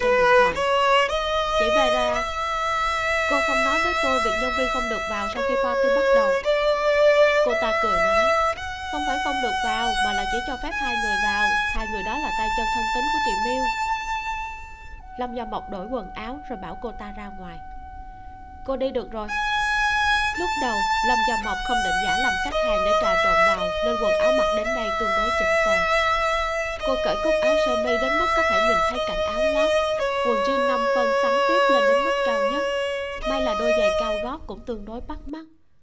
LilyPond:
\new Staff \with { instrumentName = "violin" } { \time 4/4 \tempo 4 = 56 b'8 cis''8 dis''4 e''2~ | e''4 cis''4 d''4 e''4 | fis''2 gis''4 a''4~ | a''2 fis''2~ |
fis''2 gis''4 a''4 | fis''4 dis''8 e''8 dis''4 e''4~ | e''4 dis''4 e''4 dis''4 | cis''2. dis''4 | }